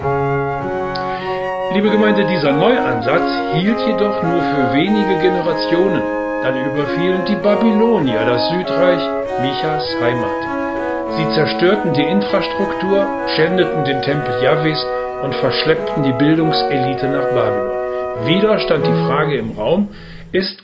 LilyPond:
<<
  \new Staff \with { instrumentName = "flute" } { \time 4/4 \tempo 4 = 99 f''4 fis''4 ais''4 gis''4 | fis''4 f''4 dis''4 f''4 | g''4 gis''2.~ | gis''16 ais''4 gis''4 e''4 fis''8.~ |
fis''16 gis''2 fis''4.~ fis''16~ | fis''16 gis''2 fis''4 dis''8.~ | dis''2 e''4 fis''4 | dis''2 e''4 cis''4 | }
  \new Staff \with { instrumentName = "horn" } { \time 4/4 gis'4 fis'4 cis''4 c''4 | ais'4 gis'8 ais'8 c''4 cis''8 c''8 | ais'4 c''2~ c''16 cis''8.~ | cis''4~ cis''16 dis''4 cis''4. b'16~ |
b'4~ b'16 cis''2 b'8.~ | b'4~ b'16 cis''2 b'8.~ | b'2. cis''4 | b'1 | }
  \new Staff \with { instrumentName = "saxophone" } { \time 4/4 cis'2 fis'4 dis'4 | cis'8 dis'8 f'8. fis'16 gis'2 | dis'2.~ dis'16 f'8.~ | f'16 fis'4 dis'4 gis'4 fis'8.~ |
fis'16 e'2. dis'8.~ | dis'16 e'2 fis'4.~ fis'16~ | fis'2 gis'4 fis'4~ | fis'2 e'8 fis'8 gis'4 | }
  \new Staff \with { instrumentName = "double bass" } { \time 4/4 cis4 fis2 gis4 | ais8 c'8 cis'4 c'4 cis'4 | dis'4 gis2~ gis16 cis'8 c'16~ | c'16 ais4 c'4 cis'4 dis'8.~ |
dis'16 e'8 dis'8 cis'8 b8 a4 b8.~ | b16 e'8 dis'8 cis'8 b8 ais4 b8.~ | b4~ b16 ais8. gis4 ais4 | b2 gis4 e4 | }
>>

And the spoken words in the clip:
Liebe Gemeinde, dieser Neuansatz hielt jedoch nur für wenige Generationen. Dann überfielen die Babylonier das Südreich, Michas Heimat. Sie zerstörten die Infrastruktur, schändeten den Tempel Jahwes und verschleppten die Bildungselite nach Babylon. Wieder stand die Frage im Raum, ist